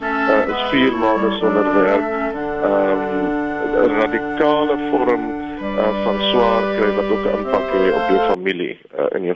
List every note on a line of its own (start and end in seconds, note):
0.00 0.44 A3
0.00 0.47 C#4
0.00 0.47 A4
0.00 0.91 E5
0.47 0.94 G#3
0.47 0.71 B3
0.47 0.92 B4
0.71 1.39 E4
0.91 1.15 A3
0.91 5.56 A4
0.91 1.37 C#5
1.15 1.38 G3
1.39 1.63 F#3
1.39 2.09 D4
1.39 1.86 D5
1.63 1.86 D3
1.86 2.31 A3
1.86 2.32 E5
2.09 2.32 C#4
2.31 5.56 D3
2.31 6.06 D4
2.31 5.60 F#5
5.56 7.42 G3
5.56 7.43 B4
5.56 7.44 D5
6.09 7.91 G4
7.42 7.66 C4
7.42 8.34 C5
7.42 7.89 E5
7.67 7.91 B3
7.89 8.34 A3
7.89 8.34 A4
7.89 8.34 F5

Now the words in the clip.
uh, is 4 maande sonder werk ehm um, radikale vorm uh, van swaar kry wat ook 'n impak het op jou familie uh, en jou